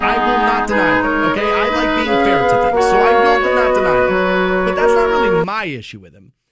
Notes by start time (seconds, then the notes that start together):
0.00 G#3 B3 D#4 G#4
0.68 D#4 G#4 B4
1.02 A#4 C#5
1.36 G#4 B4 D#5
1.69 D#4
2.04 C#4 G#4 F5
2.40 B3
2.71 A#3 F#4 C#5 F#5
3.04 F5
3.41 B3 D#5
3.74 B4
4.07 F#3 C#5
4.76 A#3 A#4